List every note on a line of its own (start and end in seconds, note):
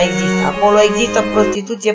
0.00 0.52 F#3
0.00 0.50 A#4
0.00 1.03 C#5
0.00 0.50 F#5
0.50 1.05 G#3
0.50 1.31 G#4
0.50 1.54 D#5
1.05 1.55 G#2
1.05 1.55 C5
1.32 1.55 F#4